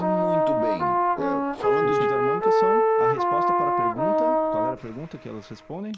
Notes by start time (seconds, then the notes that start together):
0.00 D#4
0.79 F4
1.17 C#4
1.62 G#4
2.41 A4
3.16 F4
3.96 D#4